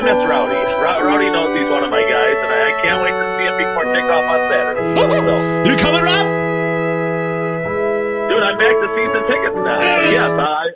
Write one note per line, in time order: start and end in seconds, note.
0.00 0.47 B3
0.00 0.47 D4
0.00 0.96 B4
0.00 0.95 G5
0.47 0.95 C#4
0.47 0.95 E4
0.95 1.90 D4
0.95 1.43 F#4
0.95 1.43 A4
0.95 1.90 F#5
1.43 1.91 G4
1.43 1.90 B4
1.90 2.85 A3
1.90 3.83 A4
1.90 3.80 C#5
1.90 2.86 E5
2.87 3.82 F#3
2.87 3.79 F#5
3.79 4.77 B3
3.79 4.75 F#4
3.79 8.57 B4
3.79 4.74 D#5
4.75 7.64 E3
4.75 7.61 G#4
4.75 8.56 E5
7.64 8.56 G#3
7.64 9.53 E4
8.56 9.04 A3
8.56 10.01 A4
8.56 9.53 C#5
9.04 9.52 C#4
9.53 9.99 F#3
9.53 10.00 D4
9.53 10.46 D5
9.99 10.46 E3
9.99 10.46 E4
9.99 10.46 G#4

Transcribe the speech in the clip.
miss Rowdy. Row- Rowdy knows he's one of my guys, and I, can't wait to see him before kickoff on Saturday. So, You coming, Rob? dude, I'm back to season tickets now. So yes, I,